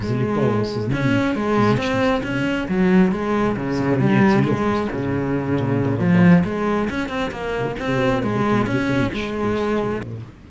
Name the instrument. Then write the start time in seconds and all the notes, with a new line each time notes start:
cello
0.01 G#3
0.92 C#4
1.35 G#3
1.77 C4
2.23 C#4
2.68 F#3
3.11 G#3
3.56 C#3
3.99 G3
4.43 G#3
4.92 C#3
5.99 F3
6.44 G#3
6.90 C#4
7.08 C4
7.31 A#3
7.79 C4
8.22 G#3
8.66 C#4
9.13 G#3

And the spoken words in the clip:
залипалого сознания физичности, да? сохраняется легкость при Джавандара Банги. Вот э, об этом идет речь. То есть э,